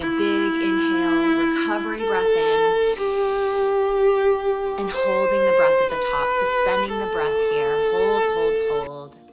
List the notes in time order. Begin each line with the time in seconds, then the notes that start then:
0.01 E4
1.98 A4
2.97 G4
4.93 C5
5.89 B4
6.88 A4